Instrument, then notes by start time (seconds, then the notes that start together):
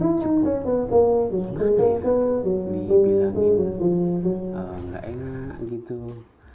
tuba
0.00 E4
0.21 D#4
0.44 C#4
0.65 B3
0.91 A#3
1.31 F#3
1.58 G#3
1.78 A#3
2.04 B3
2.43 F#3
2.88 G3
3.35 G#3
3.57 F#3
3.79 F3
4.23 F#3